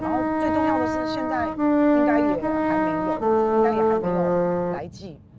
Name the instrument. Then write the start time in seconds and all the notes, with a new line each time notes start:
bassoon
0.00 D#4
1.56 D4
2.41 D#4
3.20 A3
4.02 F3